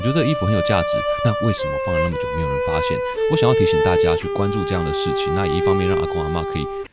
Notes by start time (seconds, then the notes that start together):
0.00 D5
1.58 C5
2.11 B4
3.15 A4
4.22 G4